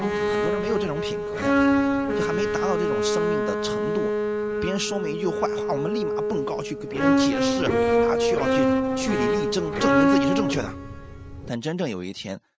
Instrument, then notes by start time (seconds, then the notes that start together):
double bass
0.00 G#3
1.40 C#4
2.08 G#3
6.97 C#4
7.31 C4
7.69 A#3
8.39 C4
9.08 G#3
9.79 C#4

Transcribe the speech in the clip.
很多人没有这种品格呀，就还没达到这种生命的程度。别人说每一句坏话，我们立马蹦高去给别人解释啊，去要去据理力争，证明自己是正确的。但真正有一天，